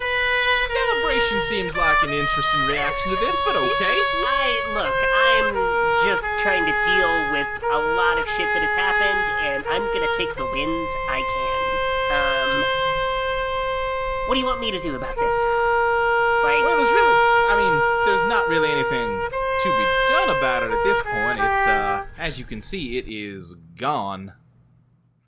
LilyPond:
\new Staff \with { instrumentName = "oboe" } { \time 4/4 \tempo 4 = 87 b'4 ais'4. d''8 dis''4 | cis''2. c''4 | ais'4 gis'2 ais'4 | gis'2 ais'4 c''4~ |
c''1~ | c''2 ais'2~ | ais'1 | c''2 ais'8 gis'8 g'4 | }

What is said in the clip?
Celebration seems like an interesting reaction to this, but okay. I look, I'm just trying to deal with a lot of shit that has happened, and I'm gonna take the wins I can. Um, what do you want me to do about this? Like, Well, there's really, I mean, there's not really anything to be done about it at this point. It's, uh, as you can see, it is gone.